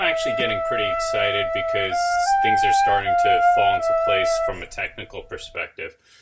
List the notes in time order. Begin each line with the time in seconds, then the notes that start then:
0.00 E5
1.88 F5
2.25 G5
3.04 F5
3.78 E5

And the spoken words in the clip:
actually getting pretty excited because things are starting to fall into place from a technical perspective.